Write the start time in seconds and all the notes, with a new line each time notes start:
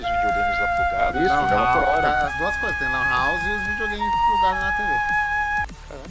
0.02 F5
1.13 F#5
2.25 G#5
3.98 A#5
4.52 G#5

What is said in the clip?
os videogames lá plugados. Isso, Lan house- hora. As duas coisas, tem Lan House e os videogames plugados na TV. Caramba,